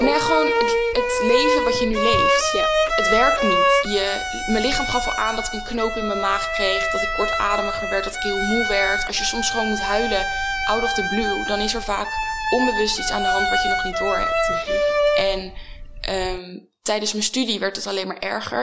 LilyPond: \new Staff \with { instrumentName = "violin" } { \time 4/4 \tempo 4 = 125 ais'2 b'2 | cis''4 dis''4 e''4 cis''4 | fis''1 | e''1~ |
e''4 fis''2 g''4~ | g''1~ | g''4 a''2 fis''4~ | fis''4 e''4. d''4. | }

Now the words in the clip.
Of? Nee, gewoon het, het leven wat je nu leeft. Ja. Het werkt niet. Je, mijn lichaam gaf al aan dat ik een knoop in mijn maag kreeg, dat ik kortademiger werd, dat ik heel moe werd. Als je soms gewoon moet huilen, out of the blue, dan is er vaak onbewust iets aan de hand wat je nog niet doorhebt. En ehm, tijdens mijn studie werd het alleen maar erger.